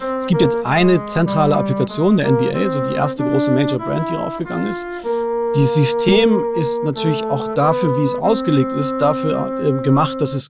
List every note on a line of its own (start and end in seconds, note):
0.00 0.31 C4
0.32 0.63 A#3
0.63 1.25 G#3
1.25 1.88 G3
1.88 2.19 G#3
2.22 2.52 A#3
2.52 3.16 C4
3.17 3.78 D4
3.78 4.41 E4
4.44 5.03 F4
5.03 6.92 A#3
6.94 7.57 A3
7.58 8.21 B3
8.21 10.41 C4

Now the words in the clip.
es gibt jetzt eine zentrale Applikation der NBA, also die erste große Major Brand, die raufgegangen ist. Dieses System ist natürlich auch dafür, wie es ausgelegt ist, dafür äh, gemacht, dass es